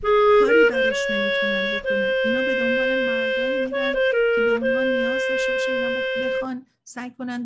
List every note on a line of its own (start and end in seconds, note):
0.02 0.47 G#4
0.47 0.70 A#4
0.72 0.91 C5
0.91 1.83 C#5
1.83 3.68 C5
3.71 3.94 C#5
3.94 4.12 C5
4.12 4.58 A#4
4.61 6.45 C5